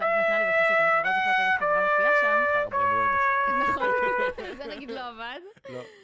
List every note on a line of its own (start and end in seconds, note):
0.00 1.04 E5
1.04 1.58 F#5
1.60 2.69 D5
2.71 3.80 C#5
3.80 4.34 B4